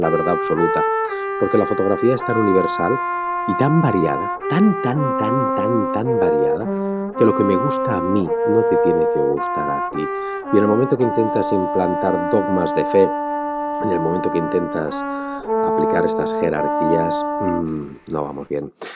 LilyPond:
\new Staff \with { instrumentName = "trombone" } { \time 4/4 \tempo 4 = 109 g'4 a'4 g'2 | f'1 | g'4 c'2 ais4 | g4 c'2 ais4~ |
ais4 f'4 g'4 cis'4 | d'1~ | d'2. cis'4 | a2 d'2 | }